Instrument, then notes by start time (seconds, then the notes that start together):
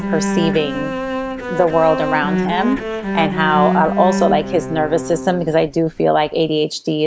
cello
0.00 G3
0.57 C4
1.40 B3
1.70 C4
2.22 F#3
2.49 G#3
2.79 A3
3.03 G3
3.30 F#3
3.85 G3
4.41 C3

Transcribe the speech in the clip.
perceiving the world around him and how uh, also like his nervous system because i do feel like adhd